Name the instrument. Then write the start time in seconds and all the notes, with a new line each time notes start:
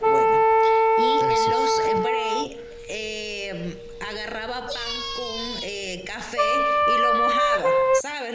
saxophone
0.01 A4
2.47 A#4
6.36 D5
7.62 C5